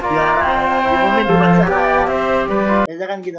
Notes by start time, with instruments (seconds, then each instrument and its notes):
0.00 cello A#3, trombone F4, oboe D5, flute A#5
0.42 cello C4, oboe C5, flute G5
0.83 trombone E4
1.23 cello F3, trombone A4, flute F5
1.64 cello B3, trombone G4, oboe D5, flute G5
2.05 cello C4, oboe C5, flute E5
2.48 cello G3, oboe B4, flute D5
2.68 trombone F4